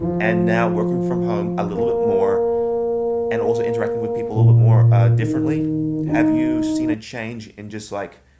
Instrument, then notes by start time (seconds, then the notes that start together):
tuba
0.00 F3
1.74 A#3
4.35 A#2
5.19 D#3
6.09 D#4